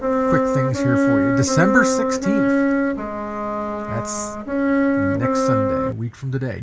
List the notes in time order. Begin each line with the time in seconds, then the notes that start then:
0.00 C4
0.72 C#4
1.46 C4
2.21 C#4
2.96 G#3
4.45 C#4
5.20 C4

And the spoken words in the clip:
quick things here for you. December 16th. That's next Sunday, a week from today.